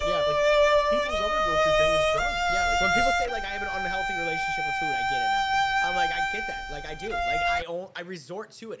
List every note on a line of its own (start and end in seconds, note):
0.00 1.09 D5
1.09 2.18 D#5
2.18 3.27 F5
3.27 7.09 G5
7.11 7.62 F5